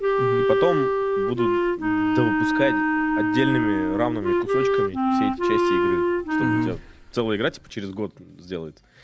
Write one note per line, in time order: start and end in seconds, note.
0.00 1.33 G4
1.35 1.77 F4
1.77 4.22 D#4
4.22 4.44 F4
4.45 4.89 G4
4.91 5.36 C4
5.37 6.23 F4
6.23 6.68 D#4